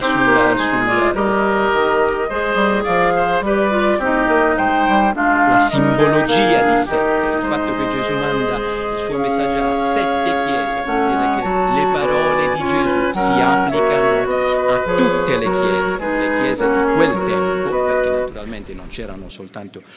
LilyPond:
<<
  \new Staff \with { instrumentName = "flute" } { \time 4/4 \tempo 4 = 105 c''4. d''8 dis''2~ | dis''4 f''4 d''4 dis''4 | g''4 f''4 dis''4 f''4 | dis''1 |
f''2. fis''4 | a''4 gis''2 fis''4 | e''4 dis''4 cis''2 | b'4 cis''2 dis''4 | }
  \new Staff \with { instrumentName = "oboe" } { \time 4/4 g'4 gis'4 ais'2 | c''4 d''8 c''8 b'4 g'4 | c''4 f'4 ais'8 gis'16 g'16 gis'4 | g'4 c''2. |
cis''1~ | cis''4 d''4 cis''8 b'8 ais'4 | cis''4 dis''8 b'4. ais'4 | gis'4 fis'8 gis'8 ais'4 b'4 | }
  \new Staff \with { instrumentName = "clarinet" } { \time 4/4 dis'4. f'8 g'2 | gis'2 g'8 f'8 dis'4~ | dis'4 d'4 dis'4. d'8 | dis'2 gis'2~ |
gis'2. cis'4 | fis'2 f'4 cis'4 | fis'2 gis'4 fis'4 | dis'4 cis'4 fis'2 | }
  \new Staff \with { instrumentName = "bassoon" } { \time 4/4 c'8 ais8 gis4 g4 dis4 | gis8 g8 f4 g4 c'8 ais8 | gis8 g8 gis4 g8 dis8 ais4 | dis4 gis2. |
cis'2. a8 gis8 | fis4 b4 cis'4 fis4 | ais4 b4 f4 fis4 | gis4 ais4 fis4 b4 | }
>>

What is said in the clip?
sul, sul, sul, sul la simbologia di sette, il fatto che Gesù manda il suo messaggio a sette chiese, vuol dire che le parole di Gesù si applicano a tutte le chiese, le chiese di quel tempo, perché naturalmente non c'erano soltanto